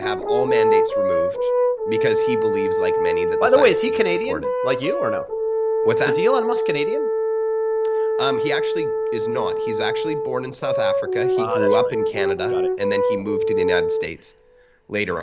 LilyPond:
\new Staff \with { instrumentName = "horn" } { \time 4/4 \tempo 4 = 136 fis'8 gis'8 a'4 cis''4 b'4 | a'1~ | a'2 b'4 cis''4 | a'1~ |
a'1~ | a'1 | cis''4 fis'4 b'4 a'8 g'8 | fis'4 b'4 a'2 | }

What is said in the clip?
have all mandates removed because he believes, like many, that. By the, the way, is he Canadian, like you, or no? What's that? Is Elon Musk Canadian? Um, he actually is not. He's actually born in South Africa. He ah, grew up right. in Canada, and then he moved to the United States later